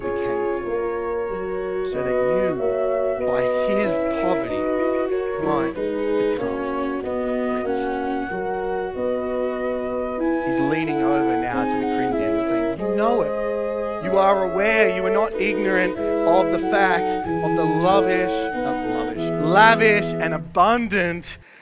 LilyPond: <<
  \new Staff \with { instrumentName = "flute" } { \time 4/4 \tempo 4 = 94 cis''2. dis''4 | e''4 dis''4 e''4 dis''4 | cis''4 b'4 cis''4 dis''4 | fis''2 dis''2 |
gis''4 fis''4 gis''8 fis''8 e''4 | dis''2 e''2 | b'4 e''4 fis''4 gis''4 | fis''2 e''2 | }
  \new Staff \with { instrumentName = "horn" } { \time 4/4 gis'4 ais'2 b'4 | cis''4 b'4. ais'8 b'4 | ais'4 gis'4 fis'2~ | fis'4 ais'4 b'2~ |
b'4 a'4 gis'4. ais'8 | c''2 cis''2 | fis'4 b'4 a'4 gis'4 | cis''4 b'8 a'8 gis'2 | }
  \new Staff \with { instrumentName = "viola" } { \time 4/4 f'2 fis'2~ | fis'2 e'4 fis'4~ | fis'8 e'8 dis'4 cis'4 b4 | cis'4 fis'2. |
e'2 dis'4 e'4 | gis'2. a'4 | dis'4 e'4. dis'8 e'4~ | e'4 dis'4 b2 | }
  \new Staff \with { instrumentName = "tuba" } { \time 4/4 cis'4 ais4 fis4 b4 | ais4 b4 cis'4 dis'8 e'8 | fis'8 fis8 gis4 ais4 b4 | ais4 fis4 b2 |
e'2 c'4 cis'4 | gis2 cis'4 a4~ | a4 gis4 fis4 e4 | a4 b4 e2 | }
>>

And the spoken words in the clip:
became poor, so that you, by his poverty, might become rich. He's leaning over now to the Corinthians and saying, You know it. You are aware, you are not ignorant of the fact of the lavish, uh, lavish, lavish and abundant